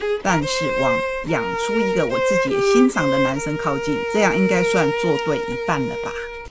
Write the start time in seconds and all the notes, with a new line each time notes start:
0.00 G#4
0.25 A#4
0.42 C5
1.27 A#4
2.09 C5
2.48 G4
2.94 C5
3.34 A#4